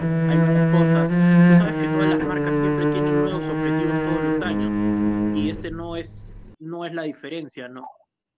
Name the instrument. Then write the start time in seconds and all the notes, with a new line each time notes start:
cello
0.00 E3
1.09 F3
1.64 D#3
2.23 D3
3.30 D#3
4.43 G#2